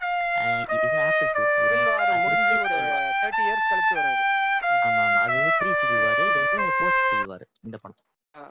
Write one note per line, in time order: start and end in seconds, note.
0.00 0.66 F5
0.68 1.33 D#5
1.33 1.98 D5
1.98 2.64 F5
2.64 3.30 G5
3.31 3.95 A5
3.95 4.61 G5
4.62 5.27 F5
5.27 5.60 E5
5.60 6.58 D5
6.58 7.23 C5